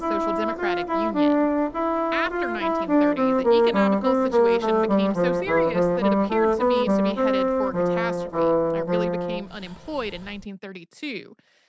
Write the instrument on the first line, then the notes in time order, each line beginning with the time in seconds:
bassoon
0.00 E4
0.57 F4
0.87 E4
1.13 D4
1.74 E4
2.30 F4
2.59 E4
2.87 D4
3.16 C4
3.43 A#3
3.72 G3
4.01 C4
4.30 A#3
4.61 A3
4.88 G3
5.14 F3
5.46 E3
5.72 F3
6.00 G3
6.28 A3
6.57 B3
6.85 G3
7.15 C4
7.72 F3
8.32 E3
8.86 F3